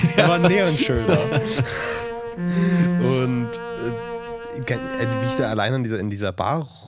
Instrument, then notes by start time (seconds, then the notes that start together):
cello
0.00 A#3
0.78 A3
1.58 A#3
2.36 F3
3.14 A#3
4.72 C4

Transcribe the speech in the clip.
Da waren Neonschilder. Und äh, also wie ich da allein in dieser, in dieser Bar